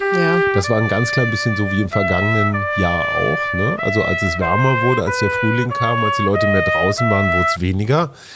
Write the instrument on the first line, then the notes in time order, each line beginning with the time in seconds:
trumpet
0.00 G4
0.63 D5
1.91 E5
2.52 D5
3.77 E5
4.41 C5
5.06 B4
5.69 C#5
6.33 D#5
6.96 E5